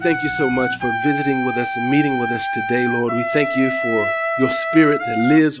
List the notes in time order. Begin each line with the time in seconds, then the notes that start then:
0.00 F#5
0.79 G5
3.07 E5
4.99 F5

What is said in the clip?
thank you so much for visiting with us and meeting with us today, Lord. We thank you for your spirit that lives